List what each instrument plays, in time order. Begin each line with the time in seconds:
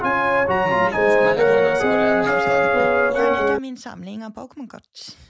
0.00 tuba C#4, trombone F4, horn C#5, trumpet G#5
0.47 tuba F#3, trombone F#4, trumpet A#5
0.70 trombone F4
0.91 tuba G#3, trombone D#4, horn C5, trumpet G#5
1.35 tuba A#3, trombone A#4, horn C#5, trumpet F#5
1.79 tuba C4, trombone G#4, horn D#5
2.25 tuba C#4, horn C#5, trumpet F5
2.73 tuba B3
3.14 tuba A#3, trombone C#4, trumpet F#5
3.37 tuba G#3